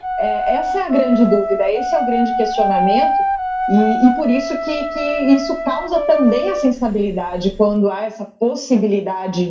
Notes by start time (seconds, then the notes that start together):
0.00 F#5
0.85 E5
1.71 F#5
2.54 G5
3.36 F#5
4.21 E5
5.91 D5